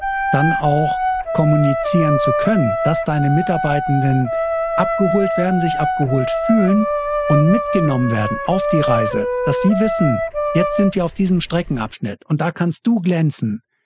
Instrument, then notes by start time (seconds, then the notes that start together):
flute
0.00 G5
0.62 F#5
1.25 E5
1.83 D5
2.44 E5
3.06 F#5
4.24 E5
5.44 F#5
6.06 E5
6.67 D5
7.87 C#5
8.50 D5
9.10 B4
9.69 E5
10.33 D5